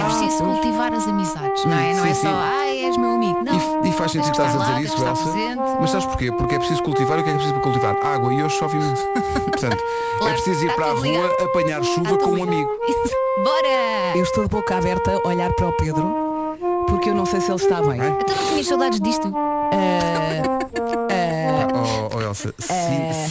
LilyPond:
\new Staff \with { instrumentName = "saxophone" } { \time 4/4 \tempo 4 = 87 dis'2 g'2 | f'4 dis'4 d'4 dis'4 | c'4 f'4 g'2~ | g'2 ais'2 |
c''4 f'8 g'8 gis'8 ais'8 c''4~ | c''4 ais'2 dis'4 | f'4. g'16 gis'16 g'4 f'8 dis'8 | d'4. c'8 ais4 c'4 | }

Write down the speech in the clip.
Ah, preciso pois. cultivar as amizades, não é? Hum, não sim, é sim. só, ah, és meu amigo. Não. E, e faz sentido que estás a dizer lá, isso, Elsa. Mas sabes porquê? Porque é preciso cultivar e o que é que é preciso para cultivar? Água e hoje chove imenso. Portanto, Claro, é preciso ir para a rua ligado. apanhar chuva com um amigo. Bora! Eu estou de boca aberta a olhar para o Pedro porque eu não sei se ele está bem. É? Até não tinhas saudades disto. Ah, Ah, oh, oh, Elsa, sin-